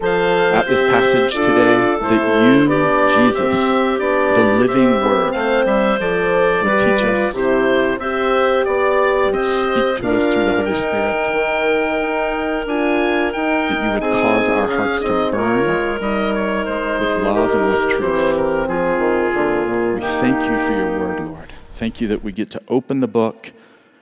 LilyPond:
<<
  \new Staff \with { instrumentName = "oboe" } { \time 4/4 \tempo 4 = 90 f''4 e''4 d''4 c''4 | d''4 e''4 d''4 e''4 | f''8 e''8 d''2 c''4 | e''4 d''4 dis''4 f''4 |
g''2. gis''4 | g''4 gis''4 f''8 dis''8 cis''4 | dis''8 cis''8 c''4 ais'4 c''8 ais'8 | gis'2 g'2 | }
  \new Staff \with { instrumentName = "clarinet" } { \time 4/4 c''2 a'2 | g'1 | c''2 b'4 g'4 | c''4 d''4 c''4 ais'4~ |
ais'1~ | ais'4 gis'2 ais'4~ | ais'4. gis'8 g'2 | f'2 dis'2 | }
  \new Staff \with { instrumentName = "horn" } { \time 4/4 a'4 g'4 f'4 e'4 | d'4 c'4 d'4 c'4~ | c'4 a'4 g'8 f'8 e'4 | g'2. f'4 |
dis'2. f'4 | dis'2 cis'8 dis'8 f'4 | dis'2. c'4~ | c'4 ais2. | }
  \new Staff \with { instrumentName = "bassoon" } { \time 4/4 f4 c'4 d'4 a4 | b4 c'4 b4 c'8 b8 | a8 g8 f4 g4 c4 | c'4 b4 c'4 d'4 |
dis'4 dis4 dis'4 d'4 | dis'4 c'4 cis'8 c'8 ais8 gis8 | g4 gis4 dis4 e4 | f8 dis8 d8 ais,8 dis2 | }
>>